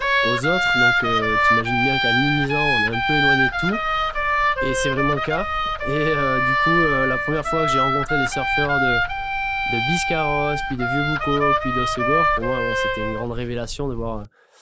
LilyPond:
\new Staff \with { instrumentName = "oboe" } { \time 4/4 \tempo 4 = 145 cis''4 f''4. dis''8 d''4 | g''2 gis''4 g''4~ | g''8 f''8 dis''4 d''4 c''4 | d''8 dis''16 f''16 dis''4 d''2~ |
d''2 e''4. f''8 | g''4 f''4 g''2~ | g''2 f''4 dis''8 d''8 | dis''4 d''4 c''2 | }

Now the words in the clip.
aux autres. Donc euh, t'imagines bien qu'à Mimizan, on est un peu éloigné de tout. Et c'est vraiment le cas. Et euh, du coup, la première fois que j'ai rencontré des surfeurs de de Biscarros, puis de Vieux Boucau, puis d'Ossegor, pour moi, ouais, c'était une grande révélation de voir euh,